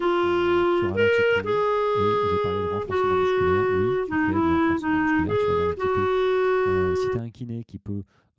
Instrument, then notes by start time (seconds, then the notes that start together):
clarinet
0.00 F4
0.94 A#4
1.43 G#4
2.88 F#4
4.08 D#4
4.31 E4
4.79 D#4
5.26 G#4
5.77 F#4